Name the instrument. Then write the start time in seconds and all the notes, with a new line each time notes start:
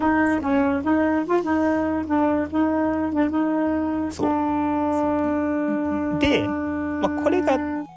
saxophone
0.00 D#4
0.40 C#4
0.84 D#4
1.26 F4
1.43 D#4
2.06 D4
2.50 D#4
3.12 D4
3.29 D#4
4.16 D4